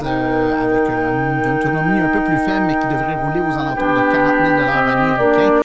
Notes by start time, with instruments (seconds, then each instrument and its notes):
0.00 bassoon D#3, clarinet D#4, oboe A#4, flute G5
1.86 bassoon D#4
3.74 bassoon B3, clarinet D4, oboe G4
4.71 clarinet C4, bassoon C4, flute D#5
5.17 bassoon A#3, clarinet D4, flute D5